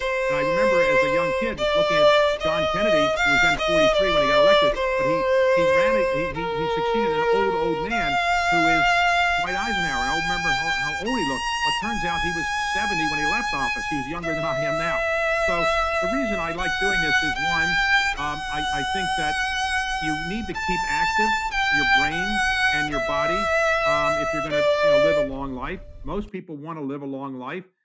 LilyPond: \new Staff \with { instrumentName = "violin" } { \time 4/4 \tempo 4 = 76 c''2 d''4 dis''4 | f''8 dis''8 d''4 c''2 | ais'2 f''2 | g''2 ais''4 gis''4~ |
gis''2 e''2~ | e''4 fis''4 g''4 fis''4~ | fis''2 a''4~ a''16 g''8. | fis''4 e''2 d''4 | }